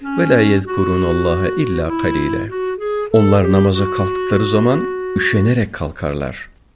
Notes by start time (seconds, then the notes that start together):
0.00 C#4
0.64 F#4
1.85 E4
2.47 F#4
2.77 G#4
3.10 A4
3.40 G4
3.72 F#4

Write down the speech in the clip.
ve la yezkurun Allah'a illa kalile. Onlar namaza kalktıkları zaman üşenerek kalkarlar.